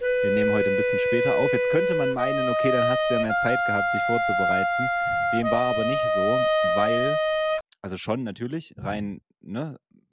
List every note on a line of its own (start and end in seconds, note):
0.00 2.16 B4
2.16 3.25 D#5
3.27 5.41 F5
5.41 7.60 D#5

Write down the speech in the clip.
Wir nehmen heute ein bisschen später auf. Jetzt könnte man meinen, okay, dann hast du ja mehr Zeit gehabt, dich vorzubereiten. Dem war aber nicht so, weil, also schon natürlich, rein ne,